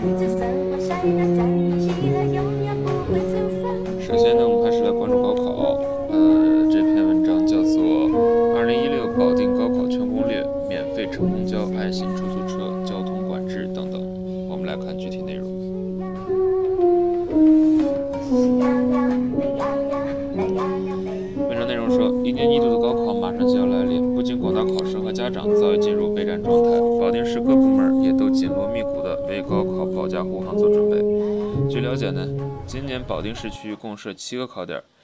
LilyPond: \new Staff \with { instrumentName = "tuba" } { \time 4/4 \tempo 4 = 59 fis4 f4 cis4 fis4 | ais4 b8 cis'8 dis'2 | ais4 b4 cis'4 fis4~ | fis1 |
fis'8 f'8 dis'8 cis'8 b4 cis'4 | fis4 cis'8 b8 ais4 b4 | fis4 gis4 ais4 c'4 | cis'4 fis4 gis4 cis4 | }